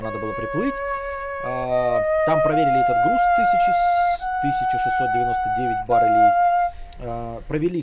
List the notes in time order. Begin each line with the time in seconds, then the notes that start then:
0.00 C#5
1.67 D#5
2.51 F5
4.18 F#5
5.88 F5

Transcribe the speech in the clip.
надо было приплыть, э, там проверили этот груз 1699 баррелей, провели